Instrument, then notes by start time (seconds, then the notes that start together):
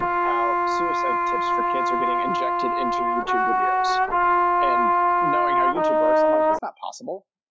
trombone
0.00 F4
3.27 F#4
4.11 F4
5.75 D#4